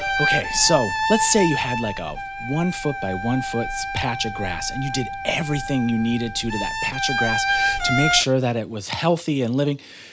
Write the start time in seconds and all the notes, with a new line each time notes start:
0.00 G5
0.43 A5
2.14 G5
6.49 A5
6.92 G5
7.79 F5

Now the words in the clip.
okay, so let's say you had like a one foot by one foot patch of grass and you did everything you needed to to that patch of grass to make sure that it was healthy and living.